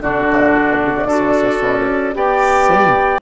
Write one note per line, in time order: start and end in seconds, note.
0.00 1.04 D3
0.00 1.07 D4
0.00 1.07 F#4
0.00 2.15 D5
1.04 1.58 D4
1.04 2.13 F#4
1.04 2.14 A4
1.60 2.14 C#4
2.13 3.18 B3
2.13 3.18 G4
2.13 3.18 D5
2.13 3.18 G5